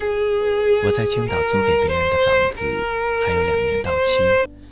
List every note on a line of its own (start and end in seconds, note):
0.00 1.27 G#4
1.27 1.88 A#4
1.88 2.52 C5
2.56 3.84 A#4
3.84 4.46 C5